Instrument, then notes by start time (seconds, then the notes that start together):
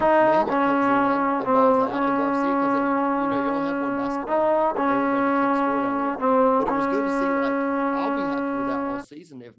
trombone
0.00 D#4
0.49 C#4
1.44 C4
1.90 C#4
4.27 D#4
4.76 C#4
6.18 C4
6.68 C#4